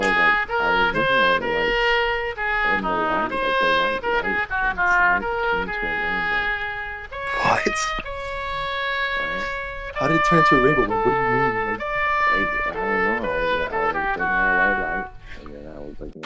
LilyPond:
\new Staff \with { instrumentName = "oboe" } { \time 4/4 \tempo 4 = 127 gis'4 ais'4 c''4 ais'4~ | ais'4 gis'4 dis'4 c''4~ | c''8 ais'8 gis'8 fis'8 f'4 ais'4 | gis'2. cis''4 |
dis''4 cis''2.~ | cis''4 d''2 a'4~ | a'4 d''2 a'4 | b'4 a'8 g'8 fis'2 | }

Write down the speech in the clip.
I was like, I was mm-hmm. looking at one of the lights, and the light, like the white light inside, turned into a rainbow, What? right? How did it turn into a rainbow? Like, what do you mean? Like, Like I don't know. I was like, I was looking at a white light, and then I was looking